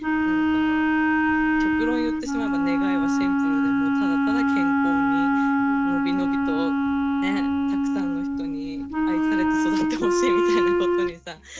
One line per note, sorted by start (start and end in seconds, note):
0.00 2.22 D#4
2.22 8.89 C#4
8.89 9.98 D#4
9.98 11.10 F4